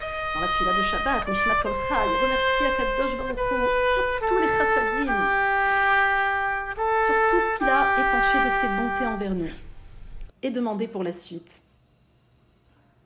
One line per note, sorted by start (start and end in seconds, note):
0.00 1.25 D#5
1.25 1.64 D5
1.64 3.33 C5
3.36 4.21 B4
4.21 5.05 A4
5.06 6.75 G4
6.77 7.59 A4
7.59 9.28 G4